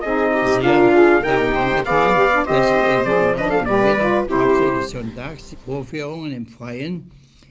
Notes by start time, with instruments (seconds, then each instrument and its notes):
0.00 bassoon C4, saxophone D#4, viola G#4, trumpet D#5
0.32 viola G4
0.62 bassoon D4, viola F4, saxophone A#4, trumpet F5
0.92 saxophone G#4
1.22 bassoon D#4, saxophone G4, viola A#4, trumpet G5
1.54 viola C5
1.84 bassoon B3, saxophone G#4, viola D5, trumpet F5
2.14 saxophone G4
2.32 saxophone D4
2.45 bassoon C4, saxophone G4, viola C5, trumpet D#5
3.04 bassoon F3, saxophone G#4, trumpet D5
3.37 saxophone D4, viola B4, trumpet D#5
3.49 viola A4, trumpet F5
3.65 bassoon G3, saxophone G4, viola B4, trumpet D5
3.98 saxophone F4
4.26 bassoon C3, saxophone E4, viola G4, trumpet C5